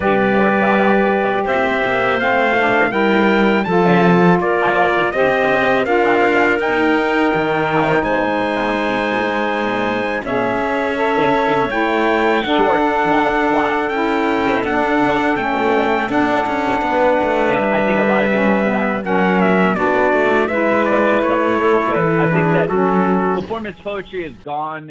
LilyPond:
<<
  \new Staff \with { instrumentName = "trumpet" } { \time 4/4 \tempo 4 = 82 d''2 e''4 f''4 | g''4 a''4 d''4 dis''4 | f''4 g''2 gis''4~ | gis''2 e''2 |
g''4 fis''2 g''4 | fis''4 g''4 fis''2 | e''2 fis''8 e''8 d''4 | e''8 d''8 cis''4 b'4 a'4 | }
  \new Staff \with { instrumentName = "clarinet" } { \time 4/4 b'2 c''2 | ais'4 a'4 ais'4 c''4 | ais'2. c''4~ | c''2 cis''2~ |
cis''4 a'2.~ | a'2. b'4~ | b'2 ais'4 fis'4 | b'4. a'4 gis'8 fis'4 | }
  \new Staff \with { instrumentName = "saxophone" } { \time 4/4 g'2. c'8 d'8 | e'4 f'2 g'4 | f'4 dis'2.~ | dis'2 gis'4 a'4 |
e'4 d'2 e'4 | d'4 cis'4 d'2~ | d'4 cis'8 b8 cis'4 d'4 | e'2~ e'8 d'8 cis'4 | }
  \new Staff \with { instrumentName = "cello" } { \time 4/4 g2 c'8 ais8 a4 | g4 f4 ais4 c'4 | d'4 dis'4 dis4 gis4~ | gis2 cis'2 |
a4 d'2 cis'4 | d'4 a4 d'8 cis'8 b8 a8 | g2 fis4 b8 a8 | gis4 a4 e4 fis4 | }
>>